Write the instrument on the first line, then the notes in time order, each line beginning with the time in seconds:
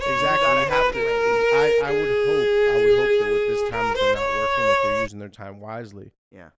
violin
0.00 C#5
0.69 B4
0.92 A#4
1.87 G#4
3.72 A#4
3.95 C5
4.15 C#5